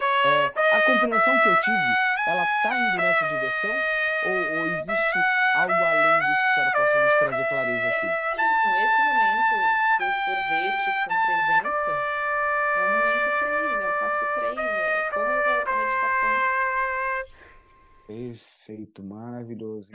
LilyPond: \new Staff \with { instrumentName = "trumpet" } { \time 4/4 \tempo 4 = 111 cis''4 dis''4 e''4 fis''4 | gis''4 fis''8 e''8 dis''2~ | dis''4 e''8 fis''4 e''4 fis''8~ | fis''8 d''4 e''2 a''8~ |
a''2~ a''8 g''4.~ | g''8 a''4 d''2~ d''8~ | d''2. dis''4 | d''4 c''2. | }